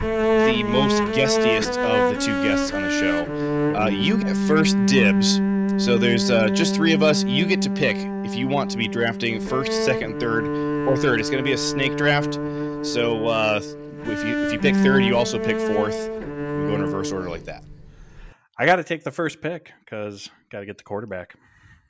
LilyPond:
\new Staff \with { instrumentName = "cello" } { \time 4/4 \tempo 4 = 111 a4 gis4 a4 b4 | cis'4 d'4 d4 g4~ | g1~ | g1~ |
g4. a4 d4.~ | d1~ | d2 d'4 g4 | a2 d2 | }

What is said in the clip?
the most guestiest of the two guests on the show, uh, you get first dibs. So there's uh, just three of us. You get to pick if you want to be drafting first, second, third, or third. It's going to be a snake draft. So uh, if you if you pick third, you also pick fourth. And we go in reverse order like that. I got to take the first pick because got to get the quarterback.